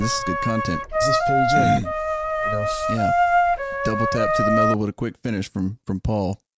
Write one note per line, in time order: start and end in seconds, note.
0.00 0.86 C#5
0.91 1.19 D#5
1.19 1.79 F5
1.83 2.96 D#5
2.96 3.56 F5
3.57 4.16 C#5
4.16 4.74 D#5